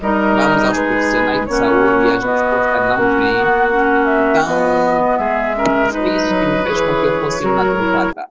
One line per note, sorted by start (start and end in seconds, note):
0.00 0.74 G3
0.00 1.48 D#4
0.00 0.71 A#4
0.00 0.74 D#5
0.71 1.48 G#3
0.71 1.45 G#4
0.71 1.46 B4
1.46 2.20 A#3
1.46 2.22 C#4
1.46 5.19 F#4
1.46 2.20 C#5
2.20 2.94 B3
2.20 2.95 B3
2.20 2.98 D#5
2.95 4.44 A#3
2.95 3.32 C#4
2.95 4.05 F#5
3.35 3.72 B3
3.72 4.45 C#4
4.05 4.42 E5
4.45 5.55 B3
4.45 5.18 B3
4.45 5.17 D#5
5.17 6.28 G#3
5.17 5.56 G#4
5.17 5.91 E5
5.55 5.89 C#4
5.55 5.93 A#4
5.89 6.63 D#4
5.89 7.41 B4
5.89 6.64 D#5
6.28 6.65 F#3
6.64 7.42 E3
6.64 7.39 G#4
6.64 8.12 C#5
7.39 8.13 F#3
7.39 7.76 F#4
7.39 8.13 A#4
7.76 8.13 E4